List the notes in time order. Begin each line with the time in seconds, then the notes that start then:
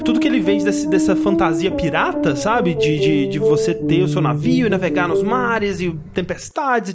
0.00 D#4
0.43 D4
0.84 D#4
1.25 E4
1.69 C#4
2.12 D4
2.33 C#4
2.54 B3
2.75 A3
2.97 G3
3.39 A3
3.79 D3
4.42 E3
4.68 F#3
4.86 D3
5.09 G3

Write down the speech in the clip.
Tudo que ele vende desse- dessa fantasia pirata, sabe? De, de, de você ter o seu navio e navegar nos mares e tempestades e